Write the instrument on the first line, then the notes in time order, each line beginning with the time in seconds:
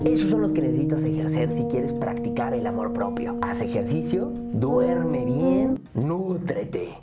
tuba
0.00 D#3
1.44 A#3
4.68 B3
5.40 C4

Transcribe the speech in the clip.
Esos son los que necesitas ejercer si quieres practicar el amor propio. Haz ejercicio, duerme bien, nútrete.